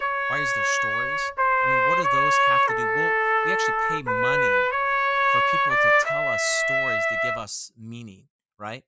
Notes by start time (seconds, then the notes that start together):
0.00 C#5
1.37 C5
2.03 C#5
2.67 A4
4.06 B4
4.71 C#5
5.70 D5
6.05 E5